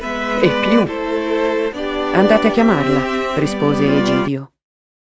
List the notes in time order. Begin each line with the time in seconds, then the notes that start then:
0.00 G#3 B3 B4 E5
0.42 D5
0.86 A3 E4 A4 C5
1.71 B3 D4 G4 D5
2.56 C4 E5
3.40 G3 B3 D5
3.86 F4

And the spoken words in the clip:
E più. Andate a chiamarla, rispose Egidio.